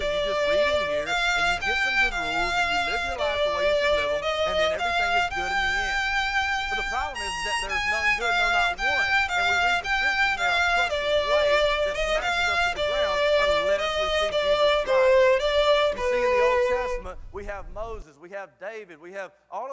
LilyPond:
\new Staff \with { instrumentName = "violin" } { \time 4/4 \tempo 4 = 113 d''2 f''4 g''4 | f''2 d''2 | dis''4 f''4 g''2~ | g''4. ais''4 gis''4 f''8~ |
f''8 g''4 f''4 g''4 f''8~ | f''8 d''2 dis''8 f''4 | d''2 dis''4 d''4 | c''4 d''4 b'2 | }